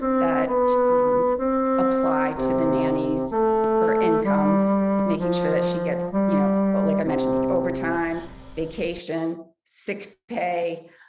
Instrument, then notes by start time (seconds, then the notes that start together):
bassoon
0.00 C4
0.46 B3
1.37 C4
2.35 C3
3.30 A3
4.24 G3
5.18 F3
6.12 G3
7.03 C3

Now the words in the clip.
that um, apply to the nanny's her income, making sure that she gets you know like I mentioned the overtime, vacation, sick pay.